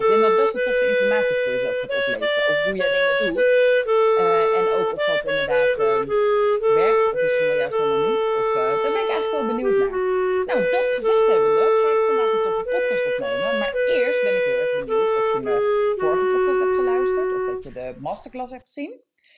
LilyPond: \new Staff \with { instrumentName = "clarinet" } { \time 4/4 \tempo 4 = 109 a'4 b'2~ b'8 cis''8 | d''4 cis''4 b'4 a'4~ | a'4 d''8 cis''8 b'8 a'8 gis'4 | a'4 b'4 a'2~ |
a'4. g'8 fis'4 b'4 | a'2. b'4 | cis''4 b'2 a'4 | gis'4 fis'2. | }